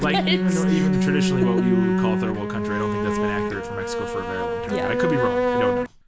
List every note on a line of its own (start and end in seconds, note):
0.00 2.34 F#3
2.34 3.52 G#3
3.52 4.70 A#3
4.70 5.86 B3